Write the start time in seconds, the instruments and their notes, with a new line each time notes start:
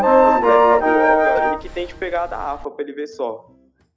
0.00 bassoon C4, trombone D#4, saxophone C5, flute A5
0.40 bassoon A#3, trombone F4, saxophone D5, flute A#5
0.80 trombone D#4, bassoon D#4, saxophone A#4, flute G5